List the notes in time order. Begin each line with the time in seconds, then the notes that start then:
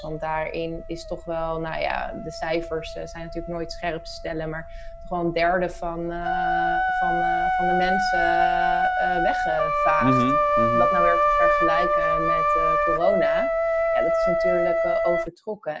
0.00 E5
6.22 F#5
9.58 D5
12.99 E5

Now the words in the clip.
Want daarin is toch wel, nou ja, de cijfers eh, zijn natuurlijk nooit scherp te stellen, maar toch wel een derde van, eh, van, eh, van de mensen eh, weggevaagd. Om dat nou weer te vergelijken met eh, corona, ja, dat is natuurlijk eh, overtrokken.